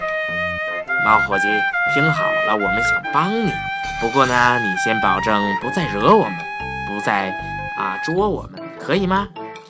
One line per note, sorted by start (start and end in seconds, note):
0.00 0.86 D#5
0.87 1.30 F5
1.31 1.72 G5
1.72 2.15 F5
2.15 2.58 D#5
2.58 3.01 F5
3.03 4.32 G5
4.33 4.75 G#5
4.75 5.17 G5
5.17 5.60 A#5
5.61 8.19 G#5